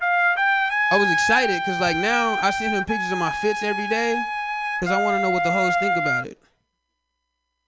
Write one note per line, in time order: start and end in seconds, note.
0.00 0.36 F5
0.36 0.70 G5
0.70 1.42 G#5
1.42 2.84 G5
2.88 4.84 G#5
4.85 6.24 F5